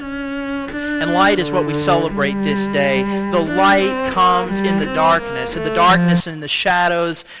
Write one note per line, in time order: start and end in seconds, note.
0.00 0.69 C#4
0.71 1.37 D4
1.37 2.06 D3
2.10 3.46 G3
3.46 3.79 D4
3.79 4.13 C4
4.13 4.47 A#3
4.48 4.82 G3
4.84 5.16 C4
5.16 5.50 A#3
5.54 5.88 A3
5.88 6.20 F3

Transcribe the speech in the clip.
And light is what we celebrate this day. The light comes in the darkness, in the darkness and in the shadows